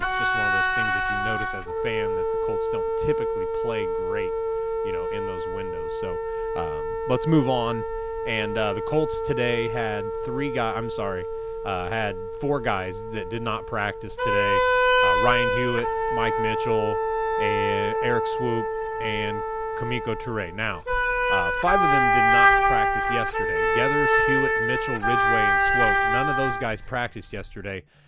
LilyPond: \new Staff \with { instrumentName = "oboe" } { \time 4/4 \tempo 4 = 72 fis'2 a'2~ | a'1~ | a'1~ | a'1~ |
a'4 b'2 a'4~ | a'1~ | a'4 b'4 g'2 | a'2 g'2 | }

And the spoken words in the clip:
It's just one of those things that you notice as a fan that the Colts don't typically play great, you know, in those windows. So um, let's move on. And uh, the Colts today had three guys, I'm sorry, uh, had four guys that did not practice today uh, Ryan Hewitt, Mike Mitchell, and Erik Swoope, and Kemoko Turay. Now, uh, five of them did not practice yesterday. Geathers, Hewitt, Mitchell, Ridgeway, and Swoope. None of those guys practiced yesterday,